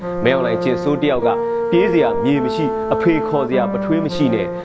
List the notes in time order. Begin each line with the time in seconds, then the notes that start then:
0.00 F3
1.19 A#3
2.33 A3
3.50 G3
4.08 F3